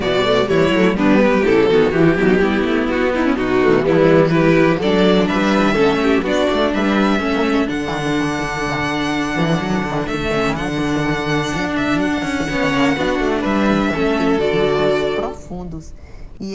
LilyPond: <<
  \new Staff \with { instrumentName = "violin" } { \time 4/4 \tempo 4 = 125 d''4 cis''4 b'4 a'4 | g'2 fis'8 e'8 fis'4 | e'4 b'4 d''4 e''4~ | e''4 d''4 e''2 |
fis''1~ | fis''4 e''4 fis''2~ | fis''8 e''8 fis''2. | e''2 d''2 | }
  \new Staff \with { instrumentName = "violin" } { \time 4/4 fis'4 e'4 d'8 g'4 fis'8~ | fis'8 e'16 dis'16 e'4. dis'16 cis'16 dis'4 | b4 g'4 a'4 b'4 | a'8 g'8 fis'4 b'4 a'4~ |
a'1~ | a'1~ | a'2 cis''4 fis'4 | b'4 a'2. | }
  \new Staff \with { instrumentName = "viola" } { \time 4/4 b8 a8 g8 a8 b4 e'8 b8 | e8 b,8 b2~ b8 a8 | g4 e'4 d'2 | cis'4 d'2 cis'4 |
d'1~ | d'4. cis'8 d'2~ | d'2 cis'4 d'4~ | d'4 cis'4 fis'2 | }
  \new Staff \with { instrumentName = "cello" } { \time 4/4 b,4 e8 fis8 g4 cis8 dis8 | e8 fis8 g8 a8 b4 b,4 | e2 fis4 g4 | a4 b8 a8 g4 a4 |
d2.~ d8 e8 | fis8 d8 a4 d2 | d'4. cis'8 b8 ais8 b8 a8 | g4 a4 d2 | }
>>